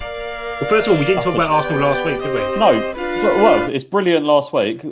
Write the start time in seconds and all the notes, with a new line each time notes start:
0.00 A#3 A#4 D5 F5
1.47 B3 G4 G5
2.19 C4 C5 D#5
2.93 D4 F4 B4 F5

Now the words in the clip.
Well, first of all, we didn't talk about Arsenal last week, did we? No, well, it's brilliant last week.